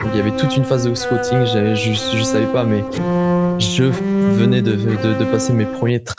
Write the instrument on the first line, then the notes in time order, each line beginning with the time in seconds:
double bass
0.03 C4
0.98 B3
1.97 C4
2.96 F3
3.94 G3
4.94 C4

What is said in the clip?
Donc il y avait toute une phase de scouting. Je, je, savais pas, mais je venais de, de, de passer mes premiers